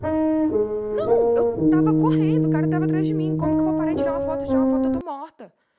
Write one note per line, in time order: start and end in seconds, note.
0.02 0.51 D#4
0.51 1.04 G#3
1.06 1.57 A#3
1.57 3.41 D#3
3.42 3.94 D#4
3.95 4.47 C#4
4.47 5.00 C4